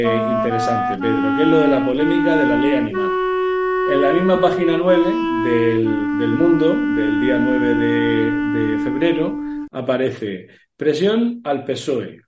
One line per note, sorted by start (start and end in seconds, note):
0.03 0.48 A3
0.48 0.96 B3
0.97 1.94 C#4
1.94 2.90 D4
2.90 4.83 F#4
4.84 5.81 E4
5.81 9.68 D4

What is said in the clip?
interesante, Pedro, que es lo de la polémica de la ley animal. En la misma página 9 del, del Mundo, del día 9 de, de febrero, aparece presión al PSOE.